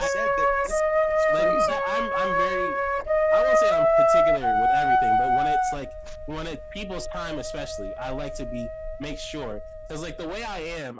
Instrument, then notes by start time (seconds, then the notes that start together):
flute
0.00 C#5
0.68 D#5
1.67 C#5
3.06 D#5
3.70 E5
4.40 F#5
5.74 D#5